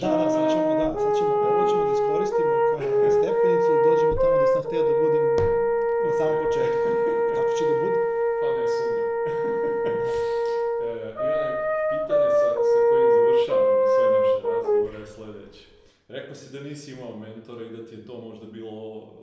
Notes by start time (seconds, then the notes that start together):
0.02 D#4
0.93 G#4
2.31 A#4
2.80 G#4
3.27 A#4
4.16 C5
4.64 A#4
11.15 D#5
12.09 D5
12.56 A#4
13.48 C5
14.43 A#4
14.64 G#4